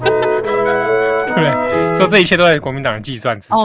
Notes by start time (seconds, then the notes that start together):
0.00 A3 D#4 F#4 B4
0.42 G#3 E4 B4 E5
0.64 F#5
0.84 A3 C#5
1.27 B3 D#4 B4
1.46 E5
1.71 E3 G#4